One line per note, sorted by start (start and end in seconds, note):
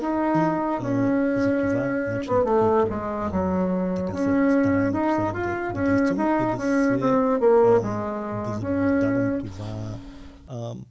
0.00 0.81 D#4
0.81 2.25 C#4
2.26 2.44 B3
2.44 2.85 A3
2.89 3.30 G#3
3.31 4.11 F#3
4.11 4.92 C#4
4.92 5.33 D#4
5.33 5.73 F4
5.73 6.14 C#4
6.17 6.57 D#4
6.57 6.98 C#4
7.00 7.39 C4
7.39 7.80 A#3
7.81 8.60 G#3
8.60 9.43 C#4